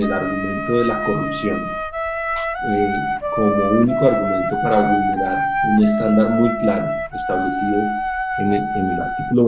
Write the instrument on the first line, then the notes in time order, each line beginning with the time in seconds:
flute
0.01 D#5
1.92 E5
2.55 F#5
3.21 D5
3.87 E5
4.50 F#5
5.15 G5
5.80 E5
7.10 F#5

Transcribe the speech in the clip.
el argumento de la corrupción eh, como único argumento para vulnerar un estándar muy claro establecido en en el artículo